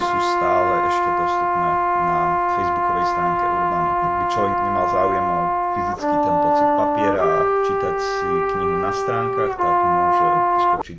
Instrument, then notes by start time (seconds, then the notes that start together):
trombone
0.00 F4
5.98 D4
7.19 G4
9.57 F4